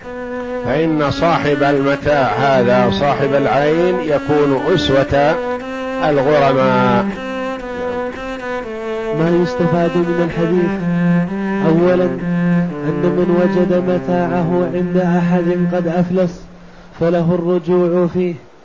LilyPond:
\new Staff \with { instrumentName = "cello" } { \time 4/4 \tempo 4 = 118 b2 cis'4 d'8 cis'8 | b8 a8 g4 a4 b4 | cis'4 d'4 b4 c'4 | b4 g4 c'4 b4 |
c'8 b8 a4~ a16 b4 c'8 b16~ | b16 a8 g8 f4 g4 c8. | f4 d4 g4 c4~ | c4 f2. | }